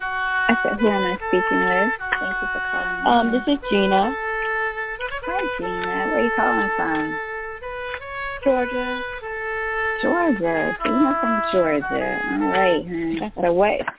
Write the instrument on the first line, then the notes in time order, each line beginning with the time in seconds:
oboe
0.00 F#4
0.77 B4
1.20 A4
1.98 F#4
3.62 B4
4.02 A4
4.99 B4
5.10 C#5
5.21 B4
5.61 A4
7.61 B4
7.99 C#5
8.41 B4
9.21 A4
10.43 G#4
10.79 E4
11.80 F#4
11.99 G#4
12.39 A4